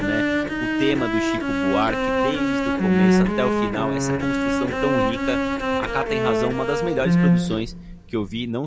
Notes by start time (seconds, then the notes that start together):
0.00 D4
0.48 D#4
0.98 E4
1.40 C#4
1.90 C4
2.34 C#4
2.79 F#3
3.27 G#3
3.75 C#3
4.20 C#4
4.71 C4
5.14 C#4
5.60 C4
5.85 A#3
6.06 A3
6.51 A#3
7.04 F3